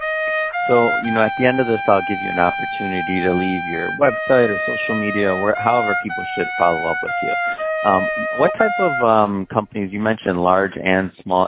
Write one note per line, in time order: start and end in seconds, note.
0.00 0.50 D#5
0.52 1.03 F5
1.04 4.02 G5
4.02 5.53 D#5
5.54 6.04 F5
6.08 7.06 F#5
7.06 7.57 F5
7.57 8.57 D#5
8.57 9.08 F5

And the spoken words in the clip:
So, you know, at the end of this, I'll give you an opportunity to leave your website or social media, where however people should follow up with you. Um, what type of um, companies you mentioned, large and small?